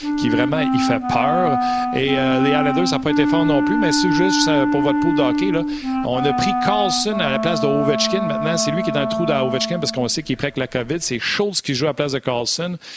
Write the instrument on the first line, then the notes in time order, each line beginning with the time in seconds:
clarinet
0.00 D4
0.50 C4
0.98 B3
2.03 C4
3.03 D4
5.80 C4
6.09 B3
7.07 A3